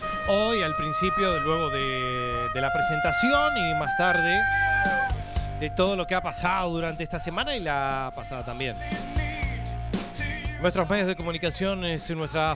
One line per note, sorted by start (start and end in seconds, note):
0.00 2.55 D#5
2.55 3.83 F5
3.84 5.10 G5
5.10 12.12 F5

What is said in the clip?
hoy al principio, luego de, de la presentación y más tarde de todo lo que ha pasado durante esta semana y la pasada también. Nuestros medios de comunicación es nuestra